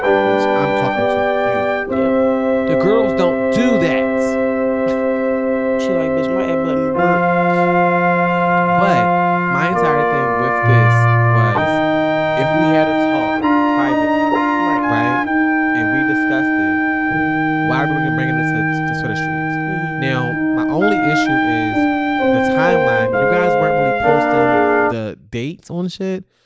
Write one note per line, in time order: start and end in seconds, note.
0.00 0.95 G3
0.00 0.97 D4
0.00 0.92 B4
0.00 1.87 G5
0.93 1.87 B3
0.93 6.94 G4
0.93 1.86 D5
1.87 6.96 C4
1.87 9.71 C5
1.87 6.97 E5
6.94 9.72 F3
6.94 11.55 F4
6.94 9.74 F5
9.71 10.62 A#3
9.71 22.17 A#4
9.71 11.56 D5
10.62 11.54 A#2
11.55 12.49 D#3
11.55 13.39 D#4
11.55 13.41 G5
12.49 13.40 D#4
13.40 15.24 D4
13.40 13.86 F4
13.40 14.80 A#5
13.86 14.32 D#4
14.34 15.26 F4
14.82 15.25 G#5
15.24 17.09 D#4
15.24 24.02 D#4
15.24 20.79 G5
17.11 20.32 D#3
20.32 21.70 D#4
20.81 21.25 F5
21.25 23.10 G5
21.72 22.19 D4
22.18 22.64 C4
22.18 24.03 C5
22.64 23.11 A#3
23.12 24.02 G#3
23.12 24.92 F5
24.02 24.92 A#3
24.02 24.92 D4
24.02 24.50 A#4
24.50 24.92 G#4